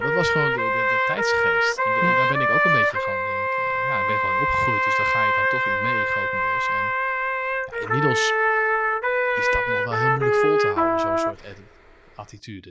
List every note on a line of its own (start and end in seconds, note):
0.00 0.57 A#4
0.57 1.15 C5
1.17 1.75 A#4
1.77 2.34 C5
2.34 2.92 D5
2.94 7.71 C5
7.71 7.86 A#4
7.89 9.02 A4
9.02 9.89 B4
9.91 10.20 A4
10.20 10.76 G#4
10.76 11.34 E4